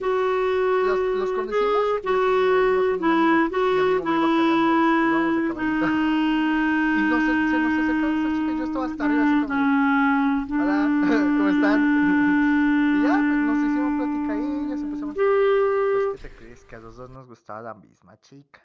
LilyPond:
\new Staff \with { instrumentName = "clarinet" } { \time 4/4 \tempo 4 = 119 fis'2. gis'4 | fis'2 e'4 fis'4 | e'2. dis'4~ | dis'1~ |
dis'4.~ dis'16 d'4 cis'4~ cis'16~ | cis'8. d'2.~ d'16~ | d'1~ | d'2 g'2 | }